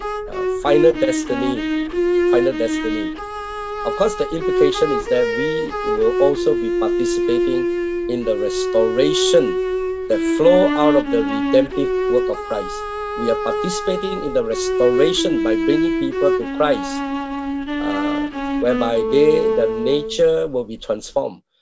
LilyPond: \new Staff \with { instrumentName = "viola" } { \time 4/4 \tempo 4 = 95 gis'8 fis'8 f'8 dis'8 cis'8 dis'8 f'4 | dis'4 gis'2 fis'8 gis'8 | ais'4 gis'8 fis'8 f'2~ | f'4 fis'2. |
e'8 d'4 cis'4 fis'4 gis'8~ | gis'2. fis'4 | e'4. fis'8 cis'2 | d'4 cis'8 b8 a2 | }